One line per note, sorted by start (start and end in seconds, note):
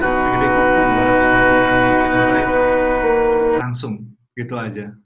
0.00 2.42 B2
0.00 3.61 D#4
0.00 3.60 F#4
0.00 3.61 B4
2.44 3.01 B3
3.01 3.61 A#3